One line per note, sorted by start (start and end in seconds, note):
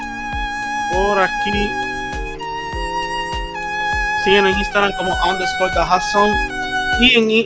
0.00 2.35 G#5
2.39 3.55 A#5
3.55 4.71 G#5
4.71 5.89 F#5
5.91 6.49 G#5
6.49 7.08 F#5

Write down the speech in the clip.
Por aquí. Síguenos en Instagram como underscore The Hot. Y en,